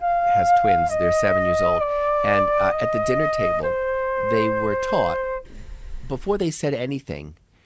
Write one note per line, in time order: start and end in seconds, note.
0.00 0.89 F5
0.89 1.79 D#5
1.79 2.70 D5
2.70 3.61 D#5
3.62 5.44 C5